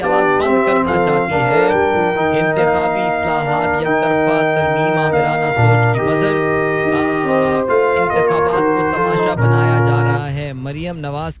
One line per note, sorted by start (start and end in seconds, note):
0.00 0.45 B3
0.00 0.44 D4
0.00 0.85 G4
0.00 0.41 D5
0.41 1.29 C4
0.41 0.87 C4
0.41 0.83 E5
0.86 1.30 F3
0.86 1.29 A4
0.86 1.69 F5
1.29 1.51 A#3
1.29 2.14 D4
1.29 7.24 A#4
1.51 1.72 A3
1.69 1.94 G3
1.69 2.54 G5
1.94 2.15 F3
2.15 2.56 D#3
2.15 3.43 D#4
2.56 3.84 A#3
2.56 3.84 F5
3.44 3.84 D4
3.84 5.11 D#3
3.84 5.54 D#4
3.84 5.12 G5
5.11 5.53 A#3
5.11 5.94 F5
5.55 5.98 A#2
5.55 5.97 D4
5.94 6.83 D#3
5.94 7.67 G4
5.94 7.64 D#5
6.83 7.23 D#4
7.23 7.65 C4
7.23 8.09 C5
7.67 8.11 A3
7.67 8.52 F4
7.67 8.09 F5
8.09 8.54 A#3
8.09 8.94 A#4
8.09 8.27 D#5
8.27 8.48 C#5
8.52 8.95 D#3
8.52 8.96 F#4
8.52 9.37 C5
8.94 9.36 F3
8.94 9.16 F4
8.94 9.37 A4
9.16 9.37 D#4
9.36 10.21 A#2
9.36 10.23 C#4
9.36 10.25 F4
9.36 10.22 A#4